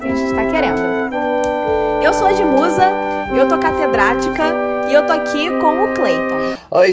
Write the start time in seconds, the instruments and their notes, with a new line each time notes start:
0.00 tuba C4, trombone E4, horn G4, trumpet E5
0.54 horn A4, trumpet F#5
1.10 tuba B3, trombone D4, horn B4, trumpet G5
1.63 tuba A3
2.18 tuba G3
3.26 trombone C4, tuba C4, horn G4
4.38 tuba B3, trombone G4, horn D5
5.46 tuba C4, horn C5, trumpet D#5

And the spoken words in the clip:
que a gente tá querendo. Eu sou a de Musa, eu tô catedrática e eu tô aqui com o Clayton. Oi,